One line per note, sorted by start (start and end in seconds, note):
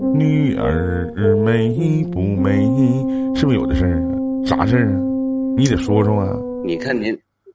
0.00 0.58 C4
0.58 1.17 A#3
1.20 1.75 A3
1.75 2.34 F3
2.36 5.85 C4
5.85 7.03 B3